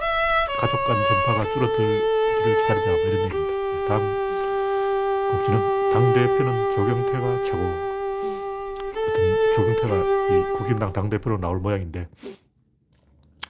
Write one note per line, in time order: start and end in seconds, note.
0.00 0.47 E5
0.47 1.41 C#5
1.42 3.30 A4
3.31 8.93 G4
8.94 9.87 A4
9.89 10.83 G4